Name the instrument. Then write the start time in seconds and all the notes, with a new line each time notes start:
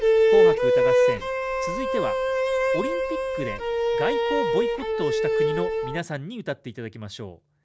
violin
0.00 A4
0.57 B4
1.20 C5
3.58 A#4
4.80 A4